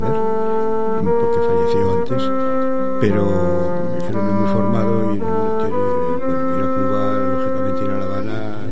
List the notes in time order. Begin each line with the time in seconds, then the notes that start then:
0.00 A3
1.03 A#3
2.07 C4
3.08 F3
4.11 G3
5.19 A3
5.69 B3
6.19 C4